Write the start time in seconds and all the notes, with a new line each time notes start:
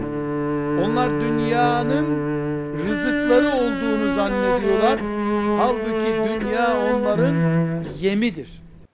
0.00 D3
2.86 D4
3.56 C#4
4.27 B3
4.61 A3
5.00 G#3
5.69 A3
6.42 B3
7.13 E3